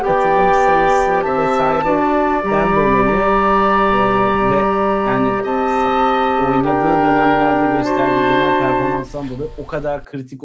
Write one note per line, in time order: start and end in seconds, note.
0.00 1.23 B3
0.00 1.80 G4
0.00 1.24 D5
0.00 1.21 G5
1.21 1.84 C4
1.21 1.84 E5
1.21 2.41 A5
1.83 2.43 D4
1.83 2.41 F#4
1.83 5.43 D5
2.41 5.43 G3
2.41 7.81 G4
2.41 2.73 A#5
2.73 3.02 B5
3.05 5.44 A#5
5.43 6.62 C4
5.43 6.63 D#5
5.43 6.63 A5
6.62 9.03 D4
6.62 7.84 A#4
6.62 7.82 G5
7.82 9.04 F#4
7.82 9.04 C5
7.82 9.02 A5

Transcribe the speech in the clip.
katılım sayısı vesaireden dolayı e, ve yani oynadığı dönemlerde gösterdiği genel performanstan dolayı o kadar kritik